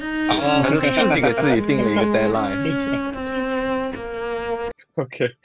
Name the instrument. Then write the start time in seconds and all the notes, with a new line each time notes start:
cello
0.00 D#4
0.38 C#4
0.76 C4
1.17 A#3
1.56 G#3
2.35 C#4
3.13 C4
3.95 A#3